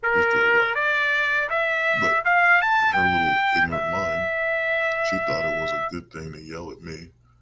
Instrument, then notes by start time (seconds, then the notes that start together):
trumpet
0.02 A#4
0.74 D5
1.49 E5
2.24 F5
2.61 A5
2.93 G5
3.71 E5